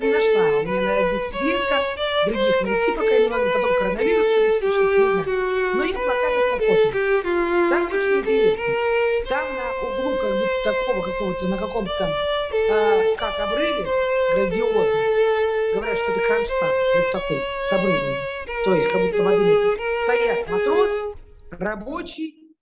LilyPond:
\new Staff \with { instrumentName = "violin" } { \time 4/4 \tempo 4 = 91 a'4 b'4 cis''4 d''8 c''8 | ais'8 a'8 b'4 a'4 g'4 | fis'4 b'4 a'8 g'8 f'4 | g'8 a'8 ais'4 c''2~ |
c''2 d''4 a'4 | d''4 c''4 a'2 | ais'4 c''4 cis''2 | ais'4 gis'4 ais'4 gis'4 | }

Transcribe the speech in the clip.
не нашла. У меня на одних секретка, других найти пока не могу. Потом коронавирус это случился, не знаю. Но я плакаты пофотала. Там очень интересно. Там на углу как будто такого какого-то, на каком-то, э, как обрыве, грандиозном, говорят, что это Кронштадт, вот такой, с обрывом то есть как будто воды нет. Стоят матрос, рабочий,